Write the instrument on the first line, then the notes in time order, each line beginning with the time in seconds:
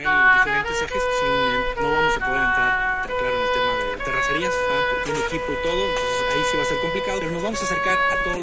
oboe
0.03 F#4
0.45 G#4
0.63 A#4
0.90 B4
1.75 A#4
2.19 F#4
3.08 B4
3.98 C#5
4.41 B4
5.07 A#4
5.30 B4
7.52 C#5